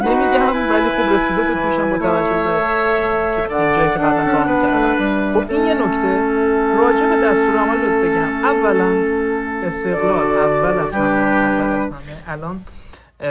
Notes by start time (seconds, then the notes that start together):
0.00 D#4 F#4 B4 F#5
0.52 E4 G#5
1.52 E3
1.98 A3 C#5 E5
2.49 A4
3.48 D3 D5 F#5
3.96 D4 A4
4.24 C#4
4.45 B3 B4
4.71 A3
4.98 G3 E5
5.47 A3 C#4 A4
9.92 D3 F#4 D5
10.90 G3 D4 G4 B4